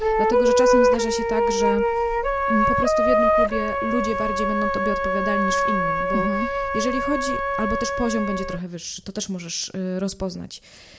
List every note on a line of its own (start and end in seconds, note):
0.00 0.31 A4
0.31 0.95 B4
0.97 2.23 A#4
2.23 2.84 C#5
2.84 3.48 D#5
3.50 8.59 C#5